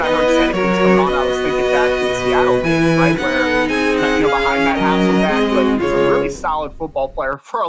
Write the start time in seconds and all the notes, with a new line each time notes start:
0.00 B3 D#4 B4 D#5
0.26 E4
0.52 F#3 F#4 A#4 C#5
1.04 B3 B4 D#5
2.10 B2
2.62 E3 E4 G#5
3.17 B3 D#4 F#5
3.43 A4
3.68 C4 G#4 G#5
3.97 F#5
4.21 C#4 F5
4.73 F#3 A#4 D#5
5.27 G#3 C4 G#4
5.51 F#4
5.77 C#3 G#3 F4 C#5